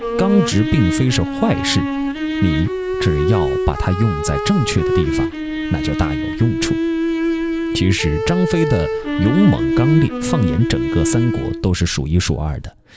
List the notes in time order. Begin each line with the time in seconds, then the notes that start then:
0.00 A#3
0.51 D#4
1.09 C#4
2.14 D#4
2.65 F#4
3.74 G#4
4.77 F#4
5.04 E4
5.32 D#4
6.38 E4
7.98 A4
9.04 D4
9.57 E4
10.09 B3
10.60 E4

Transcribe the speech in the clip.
刚直并非是坏事，你只要把它用在正确的地方。那就大有用处。其实张飞的勇猛刚烈，放眼整个三国都是数一数二的。